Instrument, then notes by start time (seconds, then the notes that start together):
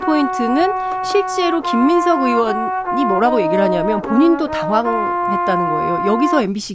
trombone
0.00 F#4
1.63 F4
2.46 F#4
2.85 F4
3.23 D#4
4.05 C#4
4.46 D#4
4.84 F4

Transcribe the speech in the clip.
포인트는 실제로 김민석 의원 이 뭐라고 얘기를 하냐면 본인도 당황했다는 거예요. 여기서 MBC